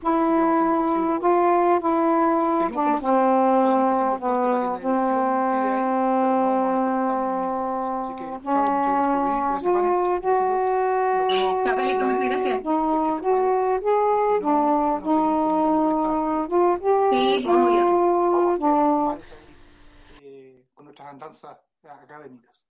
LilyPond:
\new Staff \with { instrumentName = "saxophone" } { \time 4/4 \tempo 4 = 100 e'2 f'4 e'4~ | e'8 d'8 c'2 b4 | c'1~ | c'2 cis'2 |
f'4 fis'2.~ | fis'4 dis'4 fis'4 gis'4 | d'4 dis'2~ dis'8 f'8 | g'4 f'2 d'4 | }